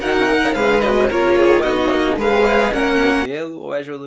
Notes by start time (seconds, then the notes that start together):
0.00 D#4 F#4 A#4 F#5
0.28 A#4
0.54 G#3 G#4 B4 F5
0.80 F#4 D#5
1.07 A#3 F4 A#4 C#5
1.36 G#4
1.61 B3 D#4 F#4 D#5
1.89 A#3
2.16 G#3 G#4 B4 F5
2.72 A#3 C#4 A#4 F#5